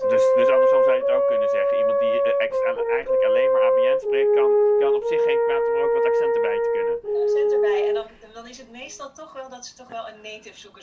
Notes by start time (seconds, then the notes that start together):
0.00 C5
1.00 C#5
2.50 C5
2.76 A#4
3.05 C5
4.02 G#4
5.01 A#4
7.03 G#4